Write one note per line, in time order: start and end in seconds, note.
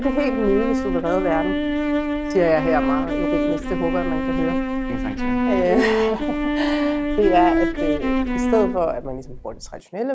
0.00 1.03 C4
1.04 2.54 D4
2.54 3.05 C4
3.08 3.60 D4
3.63 5.17 C4
5.17 5.66 B3
5.66 6.18 A3
6.20 7.22 D4
7.22 7.73 E4
7.76 8.00 D4
8.00 8.25 C4
8.25 8.77 B3